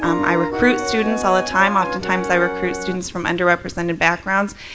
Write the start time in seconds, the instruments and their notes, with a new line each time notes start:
0.00 tuba D4, trombone F4, horn A#4, trumpet A#5
0.51 tuba D#4, trombone F#4, trumpet F#5
0.77 tuba C#4
1.00 tuba B3, horn D#5, trumpet G#5
1.50 tuba C#4, trombone F4, horn C#5
1.78 horn B4
2.00 tuba F#3, trombone C#4, horn A#4, trumpet F#5